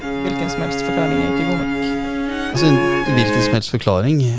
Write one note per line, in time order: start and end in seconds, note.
0.00 2.04 C#3
0.00 2.27 C#4
0.00 2.56 G#4
0.00 2.29 F5
2.04 2.53 C#4
2.27 2.53 D#4
2.27 2.54 F#5
2.53 3.04 C#3
2.53 3.04 F4
2.53 3.05 C#5
2.53 3.56 G#5
3.05 3.56 G#3
3.05 3.56 D#4
3.05 3.55 C5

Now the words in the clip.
Hvilken som helst forklaring er ikke god nok? altså en hvilken som helst forklaring